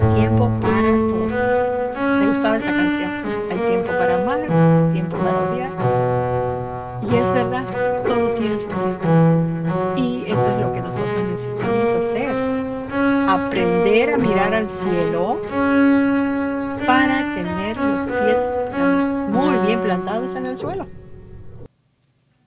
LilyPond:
\new Staff \with { instrumentName = "double bass" } { \time 4/4 \tempo 4 = 93 a,4 a4 b4 cis'4 | d'4 gis8 ais8 b4 e4 | fis4 b,2 fis4 | b8 ais8 gis8 fis8 e4 fis4 |
b,4 gis4 ais4 c'4 | cis'4 ais4 fis4 gis4 | cis'2 d'4 dis'8 cis'8 | b4 cis'4 fis2 | }